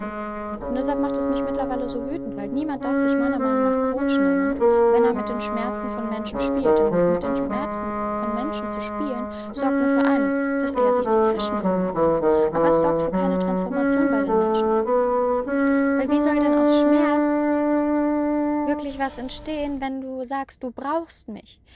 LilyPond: \new Staff \with { instrumentName = "bassoon" } { \time 4/4 \tempo 4 = 102 gis4 cis2.~ | cis8. cis'4 c'4 cis'4 ais16~ | ais8. gis2 cis8 dis8 f16~ | f16 cis8 gis2.~ gis16~ |
gis16 cis'2 b8 a8 gis8 fis16~ | fis16 e8 dis8 e4 fis4 cis'8.~ | cis'16 a4 b4 cis'4 d'8.~ | d'1 | }